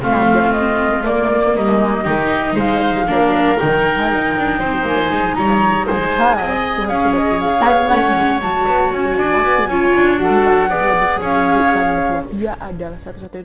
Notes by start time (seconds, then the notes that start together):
0.00 A3 C4 F4 F5
0.52 D#5
1.02 A#3 D5
1.55 G3 D#4 D#5
2.03 D#3 D#4 G4
2.54 G#3 C5 F5
3.07 A#3 D4 A#4
3.56 D#3 D#4 G5
4.10 D#4
4.37 D4
4.58 C4 C5
4.82 A#3 G#5
5.10 G#3
5.34 G3 C#5 A#5
5.86 G#3 C5 G#5
6.36 C4 G#4 D#5
6.88 C#4 C#5 F5
7.14 D#5
7.40 F5
7.64 B3
7.88 A3 C#4 F#5
8.16 G#3
8.40 F#3 F#4 A5
8.66 B3
8.92 C#4 G#5
9.17 D4 D5
9.43 B3
9.67 C#4 F4 C#5
9.94 D4
10.17 F#4 A4 F#5
10.69 B3 G#4 D5
11.20 C#4 C#5 F5